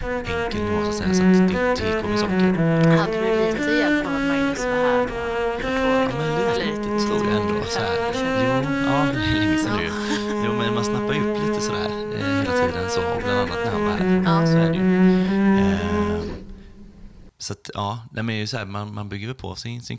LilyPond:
\new Staff \with { instrumentName = "cello" } { \time 4/4 \tempo 4 = 118 b8 ais8 gis4 fis4 b8 a8 | gis8 fis8 e4 a4 d'4 | cis'4 b4 ais4 c'4 | ais4 gis2 ais4 |
c'4 cis'4 dis'4 gis4~ | gis1 | cis'8 b8 ais4 b8 ais8 gis8 fis8 | e4 fis4 g4 gis4 | }